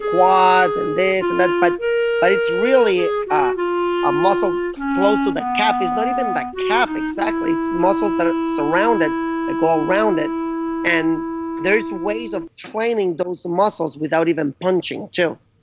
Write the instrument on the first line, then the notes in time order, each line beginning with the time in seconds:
clarinet
0.00 G#4
1.19 F4
1.78 A#4
2.95 G#4
3.26 F#4
3.55 F4
4.76 C#4
5.35 B3
6.53 F#4
6.83 D#4
7.14 E4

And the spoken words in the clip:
quads and this and that, but but it's really uh, a muscle close to the calf. It's not even the calf exactly. It's muscles that surround it that go around it, and there's ways of training those muscles without even punching too.